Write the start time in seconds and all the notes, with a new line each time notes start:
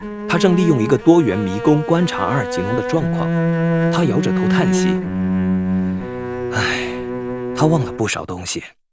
0.00 G#3
1.00 A#3
1.98 B3
3.00 E3
4.02 F#3
5.05 F#2
6.00 B2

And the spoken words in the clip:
他正利用一个多元迷宫观察阿尔吉农的状况，他摇着头叹息：“唉，他忘了不少东西，